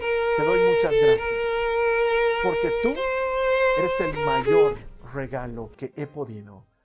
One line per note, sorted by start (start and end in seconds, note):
0.00 0.88 A#4
0.89 1.18 A4
1.18 2.94 A#4
2.95 4.13 C5
4.14 4.44 A#4
4.45 4.74 G#4